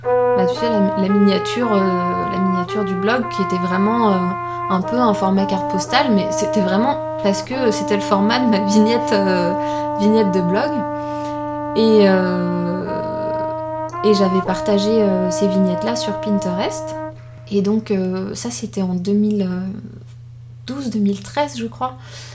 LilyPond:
\new Staff \with { instrumentName = "trombone" } { \time 4/4 \tempo 4 = 112 b4 dis'4 gis'4 f'4~ | f'4 g'4 f'2~ | f'4 dis'4 d'4 dis'4~ | dis'2 d'2~ |
d'1~ | d'1 | dis'2 f'4 dis'4~ | dis'1 | }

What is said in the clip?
bah, tu sais, la, miniature, la miniature du blog qui était vraiment un peu un format carte postale, mais c'était vraiment parce que c'était le format de ma vignette, de blog. Et, j'avais partagé ces vignettes-là sur Pinterest. Et donc, ça, c'était en 2012-2013, je crois,